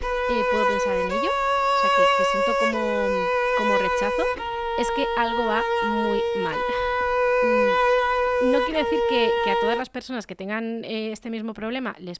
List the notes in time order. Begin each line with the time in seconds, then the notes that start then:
0.01 B4
1.10 C#5
2.72 B4
4.37 A#4
6.52 B4
8.74 A#4